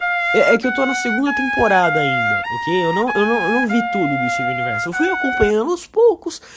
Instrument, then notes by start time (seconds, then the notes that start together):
trumpet
0.00 F5
0.62 F#5
1.25 G#5
1.82 F5
2.43 A#5
3.06 G#5
3.68 F5
4.91 F#5